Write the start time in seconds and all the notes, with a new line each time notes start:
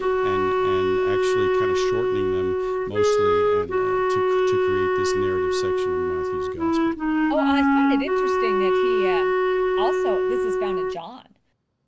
0.00 F#4
2.92 G#4
3.68 F#4
6.57 E4
6.96 D#4
7.32 C#4
8.04 F#4